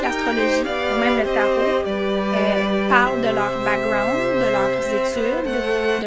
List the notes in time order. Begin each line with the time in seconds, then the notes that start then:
0.00 G4 G5
0.07 D#4 A#4
0.35 C5
0.63 B3 D5 F5
1.23 C4 C5 D#5
1.84 G3 B4 D5
3.04 C3 C5 E5
4.83 C4
5.14 B3
5.44 A3 A4 F#5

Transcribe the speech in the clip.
l'astrologie ou même le tarot euh, parlent de leur background, de leurs études, de